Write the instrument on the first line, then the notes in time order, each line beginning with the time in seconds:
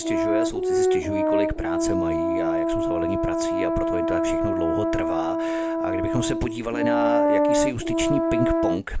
horn
0.00 E4
0.54 F#4
1.02 D#4
1.55 E4
6.71 D4
7.79 E4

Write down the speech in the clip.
stěžuje, soudci si stěžují, kolik práce mají a jak jsou zavalení prací a proto jim to tak všechno dlouho trvá. A kdybychom se podívali na jakýsi justiční ping-pong